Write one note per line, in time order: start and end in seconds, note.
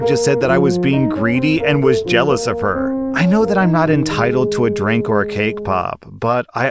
0.00 0.45 A#3
0.46 0.91 F3
0.92 1.14 D#4
1.14 1.34 C#4
1.34 1.57 C4
1.58 1.81 A#3
1.81 2.04 A3
2.05 2.27 F3
2.27 2.72 A#3
2.73 3.17 C4
3.17 3.39 C#4
3.43 3.60 A#3
3.60 3.83 D#4
3.87 4.09 D#3
4.09 5.80 G#3